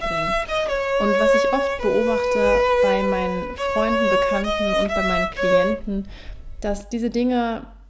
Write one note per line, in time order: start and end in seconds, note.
0.00 0.44 E5
0.48 0.68 D#5
0.68 1.78 C#5
1.78 3.56 B4
3.57 4.43 C#5
4.43 4.88 D#5
4.88 5.33 E5
5.36 5.80 C#5